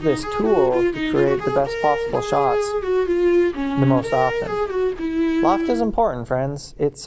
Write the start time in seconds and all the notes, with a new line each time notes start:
0.00 D#4
0.22 G#4
0.45 F#4
0.73 F4
0.94 D#4
1.16 F4
1.27 F#4
1.39 G#4
1.65 A#4
2.14 G#4
2.82 F#4
3.06 F4
3.54 C#4
4.03 A#4
4.47 G#4
4.69 F#4
4.98 E4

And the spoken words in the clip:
this tool to create the best possible shots the most often. Loft is important, friends. It's